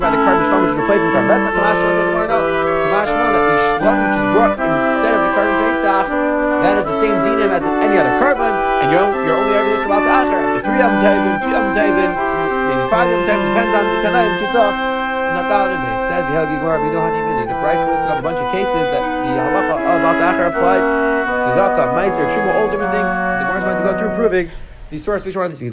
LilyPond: <<
  \new Staff \with { instrumentName = "flute" } { \time 4/4 \tempo 4 = 79 a'8 b'8 cis''4 d''4 e''4 | f''4 g''8 d''8 e''8 d''8 c''8 b'8 | d''4 e''4 fis''4 g''4 | a''2 g''2~ |
g''4 a''2 g''4~ | g''2 a''4 g''4 | fis''2 e''2 | dis''4 cis''2 dis''4 | }
  \new Staff \with { instrumentName = "oboe" } { \time 4/4 e'4 a'2 b'8 cis''8 | d''4 b'4 g'2~ | g'8 fis'8 e'4 a'4 b'4 | e''4 d''8 a'8 b'4 c''4~ |
c''1~ | c''2. b'8 ais'8 | b'4. a'8 gis'4 fis'4~ | fis'4 gis'4 fis'2 | }
  \new Staff \with { instrumentName = "clarinet" } { \time 4/4 cis'8 d'8 e'4 f'4 g'4 | a'4 d'4 e'2 | d'4 a'8 g'8 fis'4 g'4~ | g'4 fis'4 d'4 e'8 f'8 |
g'4 f'2 e'4~ | e'1~ | e'4 dis'4 e'4 cis'4 | b2 ais4 fis4 | }
  \new Staff \with { instrumentName = "bassoon" } { \time 4/4 a4. g8 f4 e4 | d4 g4 c'4 e'4 | b4 cis'4 d'4 e'4 | c'4 d'4 g4 c'8 d'8 |
e'8 c'8 f8 g8 a8 f8 c'4~ | c'2 a4 e4 | b2 cis'4 ais4 | b4 e4 fis4 b,4 | }
>>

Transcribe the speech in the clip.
by the carbon shlom, which is replacing the carbon Pesach. Kamash Shalom says no. Kamash Shalom that the shlom which is brought instead of the carbon Pesach. That is the same dinim as any other carbon, and you're, you're only over this about the acher after three yom tevim, two yom tevim, through maybe five yom tevim. Depends on the tanaim which you saw on that base. Says the Helgi Gemara, The Bryce listed of a bunch of cases that the halacha of the acher applies. Tzedakah, meiser, truma, all different things. So the Gemara is going to go through proving the source of each one of these.